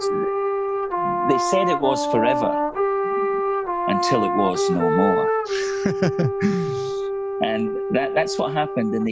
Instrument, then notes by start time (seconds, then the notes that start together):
trombone
0.00 G4
0.90 F4
1.81 D4
2.74 G4
3.65 F4
4.54 G4
4.79 A4
5.45 G4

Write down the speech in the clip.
they said it was forever until it was no more. and that, that's what happened in the